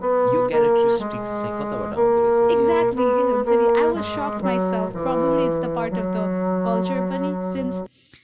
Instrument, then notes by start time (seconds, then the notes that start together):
bassoon
0.00 B3
0.51 A#3
0.98 G#3
1.94 A#3
2.95 B3
3.45 A#3
3.94 G#3
4.41 F#3
4.94 E3
5.90 F#3